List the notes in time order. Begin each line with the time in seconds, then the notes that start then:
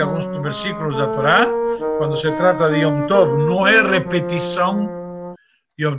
0.00 F#3
0.44 G#3
0.91 A3
1.34 A#3
1.78 D#3
2.23 D#4
2.68 D4
3.11 A#3
3.61 C4
4.03 F3